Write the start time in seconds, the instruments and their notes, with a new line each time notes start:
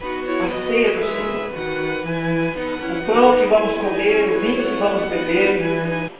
0.00 cello B3, viola D#4, violin F#4 B4
0.26 viola E4, violin C#5
0.50 viola F#4, violin B4 D#5
1.00 cello G#3, viola G#4, violin E5
1.53 cello D#3, viola F#4, violin F#5
2.03 cello E3, viola E4, violin G#5
2.54 cello B3, viola D#4, violin F#5
2.80 cello C#4, viola E4
3.03 cello D#4, viola F#4
3.29 cello B3, viola D#4
3.53 cello E4, viola E4, violin G#5
3.81 cello D#4
4.07 cello C#4, violin C#5
4.32 cello B3
4.58 cello A3, violin F#5
5.08 cello B3, viola D#4, violin B4
5.58 cello E3, viola E4, violin G#5
5.83 viola D#4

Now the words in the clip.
a ceia do Senhor. O pão que vamos comer, o vinho que vamos beber,